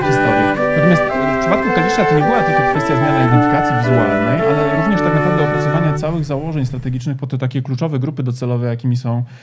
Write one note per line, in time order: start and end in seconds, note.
0.00 0.56 G3
0.00 0.56 D4
0.00 0.55 B4
0.00 0.55 G5
0.55 1.10 B3
0.55 1.63 G4
0.55 1.10 D5
0.55 1.09 D5
1.09 1.66 C4
1.09 2.19 C5
1.09 1.63 E5
1.63 1.93 B3
1.63 2.17 A4
1.63 2.19 F#5
1.94 2.21 A3
2.19 2.73 B3
2.19 2.75 G4
2.19 2.74 D5
2.19 2.72 G5
2.72 3.27 C#4
2.72 3.29 E4
2.72 3.83 A4
2.72 3.00 A5
3.00 3.27 G5
3.28 4.38 D4
3.28 3.85 D4
3.28 3.82 F#5
3.82 4.39 G3
3.82 4.37 B4
3.82 4.91 E5
4.38 4.93 A3
4.38 4.92 C#4
4.38 6.02 A4
4.91 6.02 D3
4.91 6.01 F#4
4.91 6.00 D5